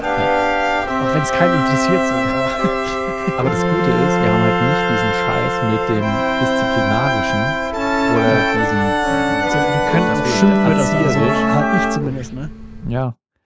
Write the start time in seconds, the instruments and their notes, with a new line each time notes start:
0.00 double bass B3, trombone D4, oboe G4, violin F5
0.84 double bass C4, trombone C4, violin E5
2.58 trombone G4, oboe C5
3.44 double bass F3, trombone A4, violin F5
5.98 double bass C4, trombone E4, violin G5
7.72 double bass C#4, oboe A4, violin A5
8.16 violin G5
8.57 trombone D4, double bass D4, violin F#5
9.02 double bass C#4
9.41 double bass B3, oboe B4
9.89 double bass A3
10.29 double bass G3, violin E5
11.13 double bass A3, trombone C#4, oboe A4
11.58 oboe G4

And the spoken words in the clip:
Ja. Auch wenn es keinen interessiert, so. Aber Aber das Gute ist, wir haben halt nicht diesen Scheiß mit dem disziplinarischen oder Ja. diesem. so, äh, wir können dass auch Schimpfwörter sagen. Also halt ich zumindest, ne? Ja.